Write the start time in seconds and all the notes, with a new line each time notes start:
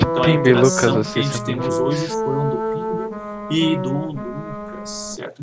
0.00 E3
0.51 F#3
1.03 G#3
1.56 E3
2.07 A3
3.09 G#3
3.58 F#3
4.15 G#3